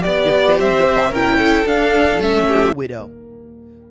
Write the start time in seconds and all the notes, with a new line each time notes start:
0.00 B3 G4 D5
0.58 C4 C5 E5
1.09 C#4 E4 A#4 G5
1.38 A4
1.66 D4 F5
2.19 A3 C#4 E5
2.47 G4